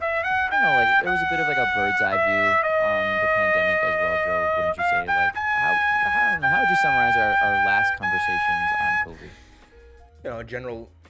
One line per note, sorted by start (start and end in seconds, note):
0.00 0.23 E5
0.23 0.50 F#5
0.51 1.04 G5
1.05 2.11 F#5
2.11 2.63 E5
2.63 4.77 D#5
4.78 5.04 F5
5.06 5.33 G5
5.34 6.41 G#5
6.41 8.01 G5
8.01 9.08 G#5